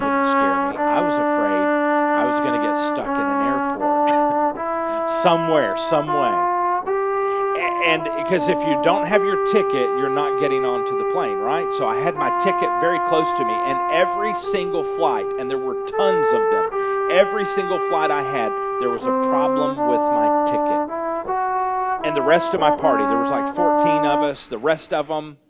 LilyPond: \new Staff \with { instrumentName = "trombone" } { \time 4/4 \tempo 4 = 79 cis'4 d'2. | cis'4 d'4 e'2 | f'4 g'4 f'8 e'8 d'4 | g'1 |
f'2. g'4~ | g'4 a'4 g'2~ | g'4 c'4 d'4. e'8 | fis'4 e'8. d'16 cis'4 d'4 | }